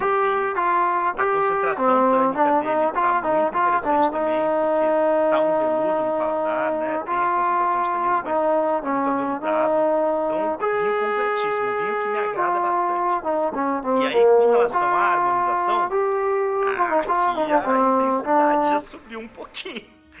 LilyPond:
\new Staff \with { instrumentName = "trombone" } { \time 4/4 \tempo 4 = 102 g'4 f'4 g'4 c'4 | d'8 dis'8 f'8 dis'8 f'8 d'8 dis'4~ | dis'1 | f'2 dis'4 cis'4 |
dis'2 gis'2~ | gis'4 f'4. dis'8 cis'8 c'8 | ais4 f'2 g'4~ | g'8 f'16 dis'16 f'8 dis'16 d'16 c'4 d'4 | }